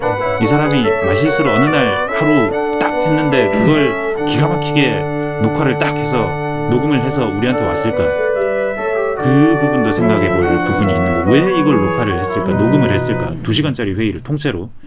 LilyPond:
<<
  \new Staff \with { instrumentName = "trumpet" } { \time 4/4 \tempo 4 = 144 fis''2 e''4 fis''8 e''8 | d''4 e''4 fis''2 | e''2 fis''2~ | fis''1~ |
fis''1 | e''2 d''2 | e''4 fis''4 e''4 dis''8 cis''8~ | cis''2 b'2 | }
  \new Staff \with { instrumentName = "horn" } { \time 4/4 b'4 a'8 b'8 cis''2 | b'4 a'2 b'4~ | b'4 a'2.~ | a'1~ |
a'2 d''2~ | d''4 cis''4 a'2~ | a'4. b'8 cis''4 b'4~ | b'4 ais'4 fis'2 | }
  \new Staff \with { instrumentName = "trombone" } { \time 4/4 d'8 e'8 fis'8 gis'8 a'8 g'8 fis'4~ | fis'4 e'4 d'2~ | d'4 cis'4 d'2~ | d'1~ |
d'2 a'4 b'4~ | b'4 a'8 g'8 fis'2 | e'4 fis'2. | gis'4 fis'8 e'8 dis'2 | }
  \new Staff \with { instrumentName = "tuba" } { \time 4/4 b8 cis'8 d'4 a4 ais4 | b4 cis'4 d'4 b4 | g4 a4 d2~ | d1~ |
d4 d'4. cis'8 b8 a8 | g4 a4 d4 d'4 | cis'4 d'4 ais4 b4 | e4 fis4 b,2 | }
>>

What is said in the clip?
음. 이 사람이 말실수를 어느 날 하루 딱 했는데 그걸 기가 막히게 녹화를 딱 해서 음. 녹음을 해서 우리한테 왔을까? 그 부분도 생각해 볼 음. 부분이 있는 거. 왜 이걸 녹화를 했을까? 음, 녹음을 음, 했을까? 음. 두 시간짜리 회의를 통째로.